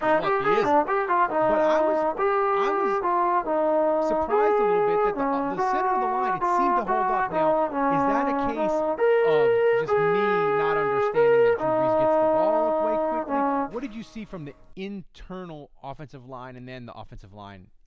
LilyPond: \new Staff \with { instrumentName = "trombone" } { \time 4/4 \tempo 4 = 140 dis'8 g'8 gis'8 d'8 g'8 f'8 dis'4~ | dis'4 g'2 f'4 | dis'2 gis'2 | cis'4 fis'2 f'4 |
fis'4 dis'4 cis'2 | dis'4 ais'2 gis'4~ | gis'2 ais'4 dis'4~ | dis'2. cis'4 | }